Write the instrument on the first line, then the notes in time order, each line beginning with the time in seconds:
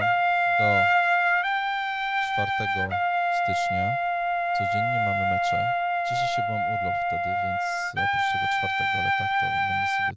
trumpet
0.00 F5
1.43 G5
2.90 F5
7.95 G5